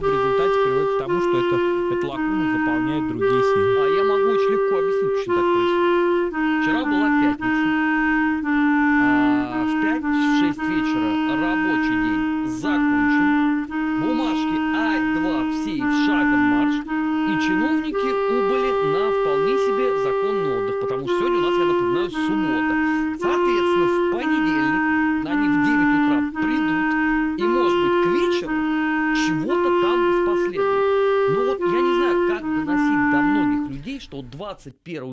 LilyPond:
\new Staff \with { instrumentName = "clarinet" } { \time 4/4 \tempo 4 = 57 g'4 f'4 dis'4 g'4~ | g'4 f'4 dis'8 d'8 dis'4 | d'4 dis'8 d'8 dis'2 | d'4 dis'2 d'4 |
dis'4 g'2. | f'4 dis'4 f'4 dis'4 | d'4 dis'4 f'4 dis'4 | f'4 g'4 f'8. dis'16 d'4 | }